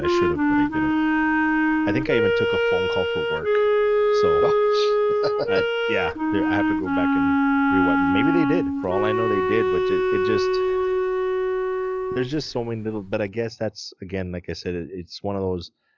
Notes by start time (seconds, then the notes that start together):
0.00 F4
0.34 D4
0.68 D#4
2.06 A#4
3.42 G#4
5.44 A#4
6.15 D#4
6.82 C#4
8.87 F#4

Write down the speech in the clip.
I should have, but I didn't. I think I even took a phone call for work. So Oh, uh, yeah, there I have to go back and rewatch. Maybe they did. For all I know, they did. But ju- it just there's just so many little. But I guess that's again, like I said, it, it's one of those